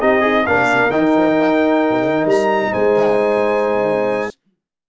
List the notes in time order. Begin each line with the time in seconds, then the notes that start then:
0.00 C4 D#4 G4 D#5
0.20 D#4 G#4
0.45 A#3 D4 A#4 F5
0.90 D#4 G5
2.25 G3 A#5
2.70 G#3 C5 G#5